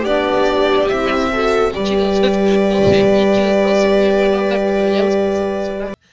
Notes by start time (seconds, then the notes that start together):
0.00 B3 D4 G4 D5
0.87 C4 E4 E5
1.32 F#4 A4
1.72 G3 G4 B4 D5